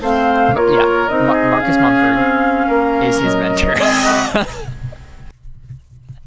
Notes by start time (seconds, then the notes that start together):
0.00 A3 C4 C5 F5
0.55 A#3 F4 A#4 C#5
1.08 C4 D#4 D#5
1.32 G#4
1.60 C#4 F5
2.13 C4
2.67 A#3 A#4
3.22 F#3 D#5
3.76 G#3 C4 G#4
4.04 F#4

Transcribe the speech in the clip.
Mar- yeah, Mar- Marcus Mumford is his mentor.